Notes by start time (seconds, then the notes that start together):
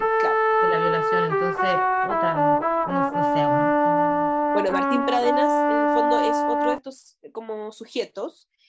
0.00 A4
1.29 G4
1.57 F#4
2.10 E4
2.35 D4
2.61 E4
2.88 C#4
3.11 D4
4.69 C#4
5.22 D4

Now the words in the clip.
Claro. De la violación. Entonces, puta, no, sé, bueno, como... Bueno, Martín Pradenas en el fondo es otro de estos como sujetos.